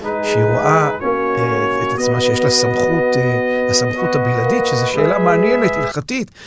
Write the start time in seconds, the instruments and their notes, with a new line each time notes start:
0.00 tuba G#3, trombone D#4, horn G#4, trumpet B4
0.99 tuba A#3, trombone C#4, horn F#4, trumpet C#5
1.97 tuba B3, trombone B3, trumpet D#5
3.95 trombone F#4, horn B4
4.42 tuba A#3
4.93 tuba G#3, trombone G#4, trumpet E5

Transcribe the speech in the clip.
שהיא רואה אה, את עצמה שיש לה סמכות, אה, הסמכות הבלעדית, שזו שאלה מעניינת, הלכתית.